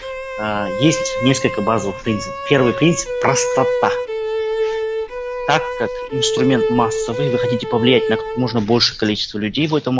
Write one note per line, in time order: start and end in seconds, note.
0.00 2.03 C5
2.04 3.05 C#5
3.05 4.07 B4
4.07 5.08 A4
5.09 6.09 B4
6.09 7.11 A4
7.11 7.62 B4
7.62 8.63 A4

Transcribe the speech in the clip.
есть несколько базовых принципов. Первый принцип– простота так как инструмент массовый, вы хотите повлиять на как можно большее количество людей в этом